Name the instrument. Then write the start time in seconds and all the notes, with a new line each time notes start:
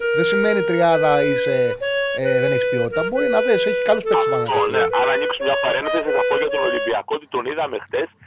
clarinet
0.00 A#4
0.89 B4
1.80 C#5
2.21 B4
2.90 A#4
3.13 B4
4.03 A4
4.49 G#4
4.71 A4
4.90 B4
5.39 C#5
5.82 D#5
6.05 B4
6.48 C#5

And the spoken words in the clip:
Δεν σημαίνει τριάδα είσαι, ε, δεν έχεις ποιότητα. Μπορεί να δέσει. Έχει καλούς παίκτες ο Παναναναϊκό. Ναι. Αν ανοίξω μια παρένθεση, θα πω για τον Ολυμπιακό ότι τον είδαμε χτε